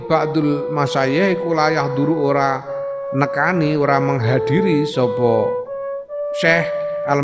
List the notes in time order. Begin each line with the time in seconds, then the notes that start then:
0.00 A#4
0.39 B4
2.63 C#5
3.81 B4
4.19 A4
4.93 B4
5.65 C#5
6.08 D5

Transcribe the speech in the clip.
ba'dul masyayikh iku layah duru ora nekani ora menghadiri sapa Syekh Al